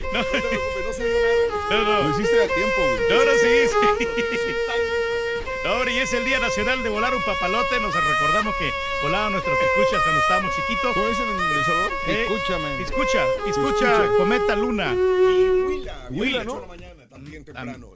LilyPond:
\new Staff \with { instrumentName = "viola" } { \time 4/4 \tempo 4 = 121 c''2 ais'4 gis'4~ | gis'8 ais'8 c''4 ais'4. gis'8 | ais'2. c''4~ | c''2 cis''2 |
dis''4 cis''2 c''4 | dis''4 cis''2 dis''4 | cis''2 c''4 gis'4~ | gis'2 fis'2 | }